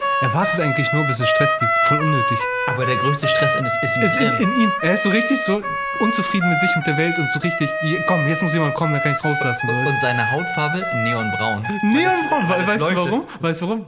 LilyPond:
\new Staff \with { instrumentName = "trumpet" } { \time 4/4 \tempo 4 = 150 cis''4 dis''8 e''4. dis''4 | e''4 cis''4 b'4 cis''4 | dis''4 e''2 cis''4 | dis''2 cis''2 |
f''4 fis''4. e''8 dis''4~ | dis''2 e''4 fis''4 | gis''2 fis''4 e''4 | fis''4 gis''2. | }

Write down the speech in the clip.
er wartet eigentlich nur, bis es Stress gibt. Voll unnötig. Aber der größte Stress ist, ist in, Ist in, in ihm. Er ist so richtig so unzufrieden mit sich und der Welt und so richtig, komm, jetzt muss jemand kommen, dann kann ich's rauslassen. So, du? Und seine Hautfarbe neonbraun. Weil es- Neonbraun, weil weil, es weißt du leuchtet. warum? Weißt du warum?